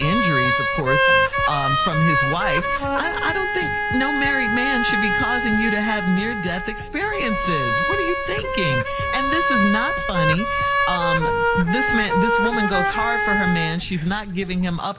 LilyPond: \new Staff \with { instrumentName = "oboe" } { \time 4/4 \tempo 4 = 139 cis''2 c''4 cis''8 dis''8~ | dis''8 cis''4 c''8 cis''8 cis'8 gis'4~ | gis'1~ | gis'1~ |
gis'8 cis''2. c''8~ | c''8 cis''2. c''8 | cis''4. c''8 ais'4 gis'4 | ais'4 gis'8 g'8 gis'2 | }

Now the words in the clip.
injuries, of course, um, from his wife. I, I don't think no married man should be causing you to have near death experiences. What are you thinking? And this is not funny. Um, this man, this woman goes hard for her man. She's not giving him up